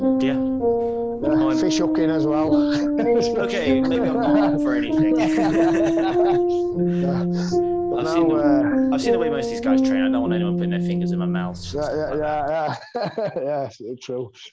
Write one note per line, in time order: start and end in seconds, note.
0.00 0.60 C4
0.60 1.21 A#3
1.22 2.45 D#4
2.48 3.02 D4
3.02 3.63 A#3
3.65 4.24 C4
4.24 4.85 D4
4.88 5.49 D#4
5.52 6.12 E4
6.12 6.73 F4
6.74 7.51 F3
7.51 8.12 F4
8.12 8.41 E4
8.41 8.70 D4
8.70 9.01 C4
9.04 9.63 A#3
9.63 10.24 C4
10.24 11.47 F3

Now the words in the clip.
Yeah. Fish hooking as well. okay, maybe I'm not up for anything. yeah. I've, now, seen the, uh, I've seen the way most of these guys train. I don't want anyone putting their fingers in my mouth. Yeah, yeah, like yeah, yeah, yeah, true,